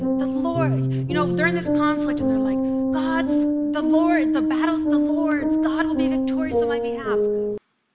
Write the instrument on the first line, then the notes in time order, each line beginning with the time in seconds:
tuba
0.00 C4
0.54 C3
1.09 F3
1.65 D4
2.19 C4
3.26 D4
3.78 D#4
4.85 D4
5.41 D#4
5.95 C4
6.51 A#3
7.03 G#3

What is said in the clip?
the Lord, you know, they're in this conflict and they're like, God's, the Lord, the battle's the Lord's. God will be victorious on my behalf.